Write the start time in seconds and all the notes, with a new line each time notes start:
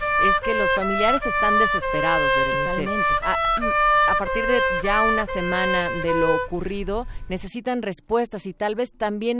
0.00 D5
0.41 C5
0.80 E5
1.20 D5
1.81 C5
2.85 D5
3.21 E5
3.61 D5
4.24 C5
4.83 D5
5.27 C5
6.06 B4